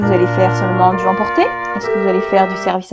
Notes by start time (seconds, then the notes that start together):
0.00 A#2 D4 F4 A#4
0.89 A#3 F4 A#4 D5
1.82 A3 G4 E5
2.27 G3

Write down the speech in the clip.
vous allez faire seulement du emporté? Est-ce que vous allez faire du service